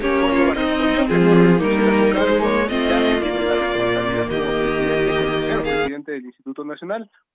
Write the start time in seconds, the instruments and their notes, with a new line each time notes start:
0.00 cello A#3, viola C#4, violin G4 C#5
0.30 violin F4
0.53 cello C4, viola C4, violin D#4 D#5
1.08 cello F3, violin F4 G#4
1.58 cello G3, viola A#3, violin D#4 A#4
2.14 viola G#3, cello G#3, violin C5
2.41 viola A#3, violin C#5
2.68 cello A3, viola C4, violin F4 D#5
3.19 viola A#3, cello A#3, violin D5
3.75 cello A#2
4.29 cello D#3, violin G4 D#5
5.64 violin G#4 F5